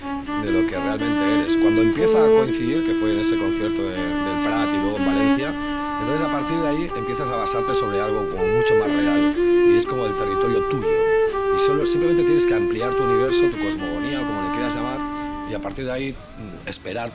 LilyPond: \new Staff \with { instrumentName = "viola" } { \time 4/4 \tempo 4 = 122 cis'8 d'8 e'8 cis'8 d'4 e'4 | a4 e'2. | d'2 cis'4 d'4~ | d'2 g'2~ |
g'4 a'4 d'4 f'4 | g'2 a'4 g'4 | f'2 g'4 f'8 dis'8 | d'1 | }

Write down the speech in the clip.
de lo que realmente eres. Cuando empieza a coincidir, que fue en ese concierto de- del Prat y luego en Valencia, entonces a partir de ahí empiezas a basarte sobre algo como mucho más real y es como el territorio tuyo. Y solo simplemente tienes que ampliar tu universo, tu cosmogonía o como le quieras llamar y a partir de ahí mm, esperar